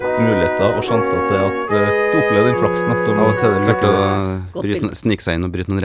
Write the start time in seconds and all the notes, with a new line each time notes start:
0.00 B3 D#4 F#4 B4
0.86 A#3 C#4 C#5
1.67 G#3 G#4 B4 D#5
2.52 F3 C#5
3.36 F#3 F#4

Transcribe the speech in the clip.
muligheter og sjanser til at uh, du opplever den flaksen. da, som Av og til er det lurt å snike seg inn og bryte noen